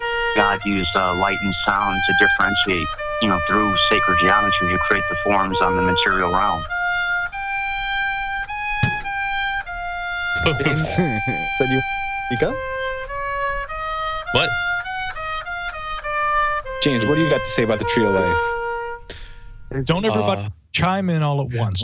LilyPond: \new Staff \with { instrumentName = "oboe" } { \time 4/4 \tempo 4 = 101 ais'4 f''2 g''4 | f''8 dis''8 d''2.~ | d''4~ d''16 ais'4 dis''4 f''8.~ | f''16 g''2 gis''4 g''8.~ |
g''16 f''2 g''4.~ g''16~ | g''4 c''4 cis''4 dis''4 | f''4 fis''8 dis''8 f''8 dis''8 d''4 | c''2 ais'2 | }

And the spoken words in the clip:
God used uh, light and sound to differentiate, you know, through sacred geometry to create the forms on the material realm. Said you speak up. What? James, what do you got to say about the tree of life? Don't everybody Uh, chime in all at once.